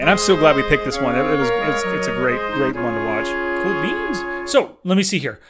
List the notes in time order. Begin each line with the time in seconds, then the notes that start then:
0.00 G#3 G#4 C5 D#5
0.90 C#4 C#5 F5
1.14 C4
1.37 A#3 A#4
1.58 G#3
1.81 F#3 D#5
2.27 G#3 G#4 C5
2.49 D#4
2.72 C#3 F4 G#4 C#5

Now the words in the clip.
And I'm so glad we picked this one. It, it was it's it's a great great one to watch. Cool beans. So let me see here.